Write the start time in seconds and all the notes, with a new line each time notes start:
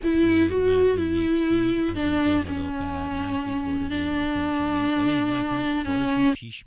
0.03 E4
0.49 F#4
0.97 E4
1.95 D4
2.47 C#4
3.90 D4
5.85 C#4